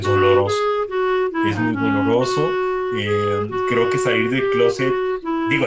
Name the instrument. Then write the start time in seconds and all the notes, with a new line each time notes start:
clarinet
0.02 F#4
0.43 G#4
0.88 F#4
1.31 E4
1.54 D#4
1.73 C#4
2.17 F#4
3.02 G#4
3.48 F#4
4.34 G4
4.75 F#4
5.22 E4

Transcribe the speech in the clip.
doloroso. Es muy doloroso. Eh, creo que salir del closet, digo,